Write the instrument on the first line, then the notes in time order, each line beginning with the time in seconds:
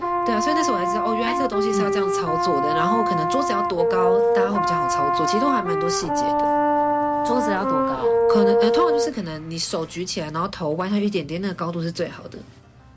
trombone
0.00 F4
1.51 G4
2.25 F4
3.74 A#3
4.54 F4
5.65 G4
6.07 D4
7.59 C4
7.97 A#3